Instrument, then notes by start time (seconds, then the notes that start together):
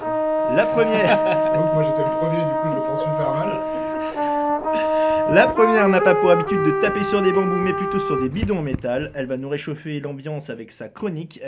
trombone
0.00 D#4
4.14 D4
4.64 D#4
5.55 F4
5.76 G4
5.98 G#4
6.46 G4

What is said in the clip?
hein. La première, J'avoue que moi j'étais le premier, du coup je le prends super mal. La première n'a pas pour habitude de taper sur des bambous, mais plutôt sur des bidons en métal. Elle va nous réchauffer l'ambiance avec sa chronique.